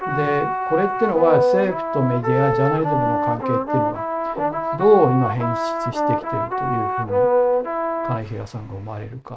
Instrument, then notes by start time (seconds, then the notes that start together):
trombone
0.00 F#4
1.13 B3
1.68 E4
2.23 A4
2.82 D4
3.40 C4
3.66 D4
3.94 E4
4.37 D4
4.52 E4
4.79 F#4
5.40 E4
5.93 D4
6.22 E4
6.50 F#4
7.08 B3
7.64 E4